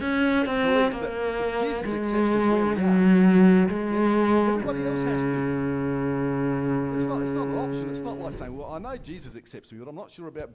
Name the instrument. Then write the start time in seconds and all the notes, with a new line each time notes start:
cello
0.00 C#4
0.46 C4
0.91 A#3
1.85 G#3
2.76 F#3
3.69 G#3
4.63 C#3